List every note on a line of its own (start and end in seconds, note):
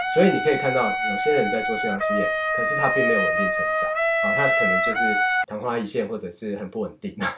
0.00 1.97 F#5
1.99 3.94 D#5
3.94 4.93 E5
4.94 5.43 F#5